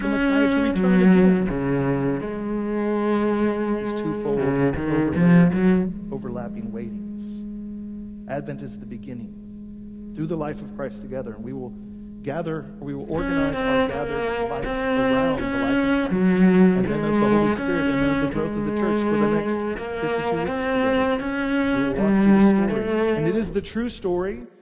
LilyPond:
\new Staff \with { instrumentName = "cello" } { \time 4/4 \tempo 4 = 82 cis'4 fis4 cis4 gis4~ | gis2 cis8 dis8 f8 fis8 | gis1~ | gis1~ |
gis2 cis'8 c'8 ais4 | c'4 cis'4 fis4 gis4 | cis'4 gis2 ais4 | c'4 cis'4 g4 a4 | }